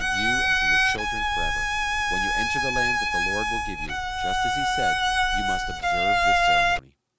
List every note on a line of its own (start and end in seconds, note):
0.00 0.97 F#5
0.97 3.88 G#5
3.88 5.82 F#5
5.82 6.78 F5